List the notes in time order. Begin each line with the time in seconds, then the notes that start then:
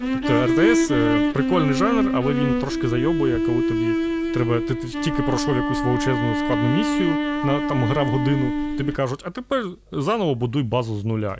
0.00 C4
0.22 D4
0.45 E4
0.88 D4
1.35 C4
2.21 B3
2.69 E4
4.92 D4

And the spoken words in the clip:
Тобто РТС е, прикольний жанр, але він трошки зайобує, коли тобі Треба, ти, ти тільки пройшов якусь величезну складну місію, на там грав годину, і тобі кажуть, а тепер заново будуй базу з нуля.